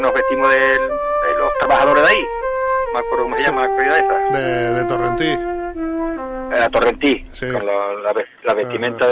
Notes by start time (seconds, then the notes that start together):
0.00 C5
0.88 D5
1.54 C5
2.20 A#4
2.41 C5
2.85 A#4
3.30 A4
3.51 G4
4.41 F4
5.74 E4
6.16 C4